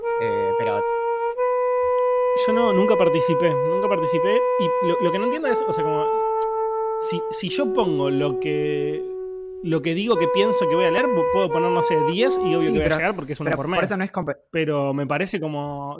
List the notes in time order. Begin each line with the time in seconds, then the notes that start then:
0.00 A#4
1.35 B4
5.41 A4
7.42 F#4
10.12 B4
11.46 A#4
12.16 F#4